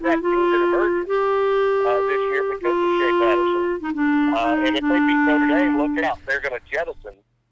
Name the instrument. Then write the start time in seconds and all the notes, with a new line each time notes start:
clarinet
0.00 E4
0.21 F4
1.06 G4
2.61 F4
3.80 D#4
3.94 D4
4.39 D#4
4.78 D4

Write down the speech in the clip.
that team that emerges uh, this year because of Shea Patterson. Uh, and if they beat Notre Dame, look out. They're going to jettison,